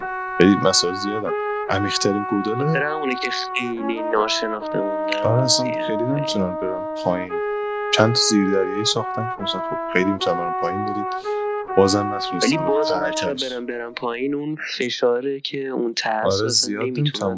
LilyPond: \new Staff \with { instrumentName = "trombone" } { \time 4/4 \tempo 4 = 144 fis'2. gis'4 | fis'1~ | fis'4 cis'8 dis'8 e'4 dis'4~ | dis'1~ |
dis'4. gis'2~ gis'8~ | gis'4. fis'4 e'4.~ | e'8 fis'2~ fis'8 gis'4 | fis'2 dis'2 | }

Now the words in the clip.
خیلی مسائل زیادن. عمیق‌ترین گوداله برای همونه که خیلی ناشناخته مونده آره اصلا خیلی. نمی‌تونن برن پایین. چند تا زیردریایی ساختن که مثلا خب خیلی می‌تونن برن پایین ولی بازم ولی نتونستن باز به حتی. برم برم پایین. اون فشاره که اون ترس آره زیاد